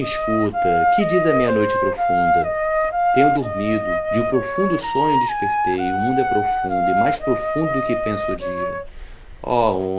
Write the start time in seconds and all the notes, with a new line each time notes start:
0.00 D#5
0.52 F5
1.00 D#5
1.47 C5
1.96 F5
2.43 D#5
2.91 F5
3.40 D#5
4.33 C#5
4.82 A#5
5.28 G#5
5.77 F#5
6.69 F5
7.19 D#5
8.39 C#5